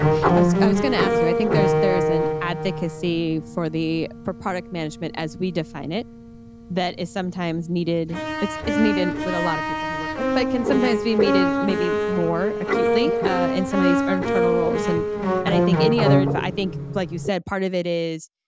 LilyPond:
\new Staff \with { instrumentName = "double bass" } { \time 4/4 \tempo 4 = 118 dis8 f8 g8 gis8 ais4 dis4~ | dis2 ais2~ | ais1~ | ais1 |
dis'4 d'4 dis'2 | c'4 gis4 cis'4 gis4~ | gis4 ais4 c'4 cis'4 | ais4 gis4 fis8 f8 dis8 cis8 | }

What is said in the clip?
I was I was going to ask you. I think there's there's an advocacy for the for product management as we define it that is sometimes needed it's it's needed with a lot of people who work with, but can sometimes be needed maybe more acutely mm-hmm. uh, in some of these internal roles. And and I think any other advice, I think like you said, part of it is